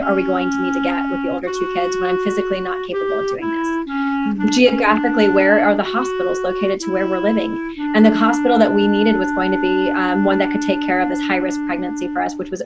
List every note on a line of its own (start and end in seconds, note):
0.00 1.43 C#4
1.44 2.89 F#4
2.90 3.38 G4
3.38 3.85 E4
3.85 4.33 C#4
4.35 4.60 D4
4.61 4.84 C#4
4.84 5.81 D4
5.81 6.77 F#4
6.78 7.75 E4
7.75 12.56 D4